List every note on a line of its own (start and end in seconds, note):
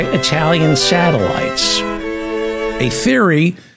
0.00 0.40 C3
0.00 1.58 G4
0.00 0.79 C5
0.00 0.60 E5
0.43 0.77 C4
0.61 0.80 F5
0.77 1.17 B3
0.77 1.17 D5
0.77 1.18 G5
1.17 1.60 C4
1.17 1.57 C5
1.17 1.98 E5
1.58 2.00 G#3
1.58 3.08 E4
1.58 1.99 B4
1.98 3.09 A3
1.98 3.09 A4
1.98 3.08 C#5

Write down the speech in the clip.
Italian satellites. A theory